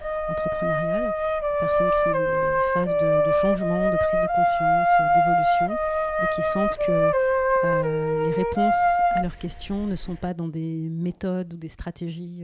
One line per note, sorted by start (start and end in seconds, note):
0.00 1.42 D#5
1.42 2.13 D5
2.13 2.84 C5
2.85 3.56 D5
3.57 4.27 D#5
4.27 5.68 F5
5.68 6.75 D#5
6.77 7.13 D5
7.13 7.82 C5
7.82 8.54 A#4
8.54 9.26 F5